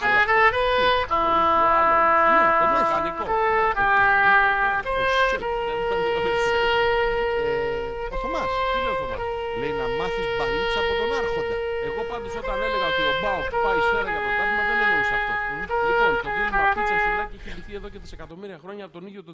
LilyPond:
\new Staff \with { instrumentName = "oboe" } { \time 4/4 \tempo 4 = 111 gis'8 a'8 b'4 e'2~ | e'2 a'4 g'4~ | g'4 c''4 ais'2~ | ais'2. c''4~ |
c''4 ais'2.~ | ais'2. c''4~ | c''4 ais'4 gis'2~ | gis'4 ais'4 gis'8 g'8 gis'4 | }